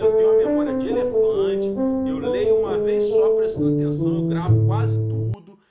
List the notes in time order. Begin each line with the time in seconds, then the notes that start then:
0.00 A3
0.44 D4
0.66 C4
0.91 B3
1.12 A3
1.33 G3
1.76 C4
2.22 B3
2.43 A3
2.67 G#3
3.09 A3
3.56 D3
3.98 E3
4.46 A2